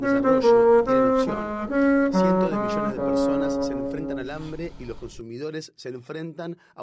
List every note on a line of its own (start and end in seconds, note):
0.00 0.21 C#4
0.23 0.41 C4
0.41 0.83 A#3
0.85 1.26 C4
1.26 1.67 G#3
1.68 2.10 C#4
2.12 2.50 F#3
2.50 2.91 G#3
2.96 4.21 C#3